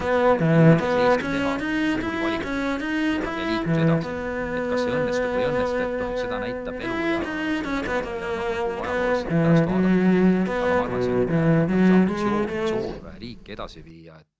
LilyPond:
\new Staff \with { instrumentName = "cello" } { \time 4/4 \tempo 4 = 149 b4 e4 b4 cis'4 | dis'4 e'4 cis'4 dis'4 | e'4 e4 b2~ | b1~ |
b4 e'4 dis'4 cis'8 b8 | ais2 b4 e4 | fis2 b4 b,4 | e4 fis4 gis4 a4 | }